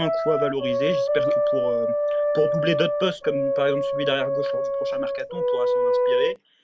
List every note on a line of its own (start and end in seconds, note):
0.00 0.53 E5
0.57 1.07 C#5
1.07 3.17 D5
3.21 5.30 C#5
5.30 6.35 B4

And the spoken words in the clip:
un coup à valoriser. J'espère que pour, euh, pour doubler d'autres postes, comme par exemple celui d'arrière gauche lors du prochain mercaton, on pourra s'en inspirer.